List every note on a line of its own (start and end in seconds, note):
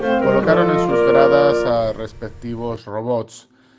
0.00 0.21 A3
0.00 0.45 C4
0.00 0.20 C5
0.00 0.21 F5
0.20 0.42 G3
0.20 0.41 A#4
0.20 0.43 D#5
0.44 0.88 F3
0.44 1.76 F4
0.44 0.87 A4
0.44 0.65 D5
0.65 0.87 D#5
0.87 1.75 A#3
0.87 1.74 A#4
0.87 1.74 D5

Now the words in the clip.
colocaron en sus gradas a respectivos robots.